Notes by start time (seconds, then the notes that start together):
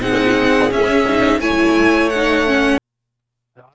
0.00 C4 D#4 G#4 F#5
0.70 C#4 E5
1.08 D#4
1.40 A3 E4 C#5 G#5
2.09 F#5
2.15 D#4
2.46 C#4